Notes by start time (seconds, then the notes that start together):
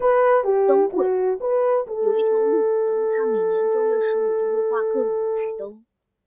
0.00 B4
0.44 G4
0.92 F#4
1.40 B4
1.87 A4